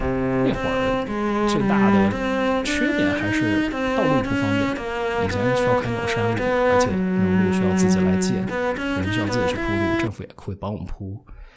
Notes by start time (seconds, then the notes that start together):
0.00 C3
0.53 C4
1.07 G#3
1.60 G3
2.11 C4
2.65 D4
3.18 D#4
3.71 C4
4.25 C#4
4.76 A#3
5.30 B3
5.84 A#3
6.38 B3
6.88 F#3
8.49 B3
8.77 C#4
9.03 D#4
9.27 B3
9.56 E4